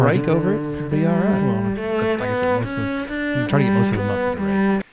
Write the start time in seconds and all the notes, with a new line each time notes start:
0.03 D3
0.90 G3
1.76 A3
2.19 B3
2.63 C#4
3.08 D4
3.49 G3
3.96 B3
4.37 G3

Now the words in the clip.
rake over it, it'll be all right. Well, that's, that's like I said. Most of the, I'm gonna try to get most of them up with the rake,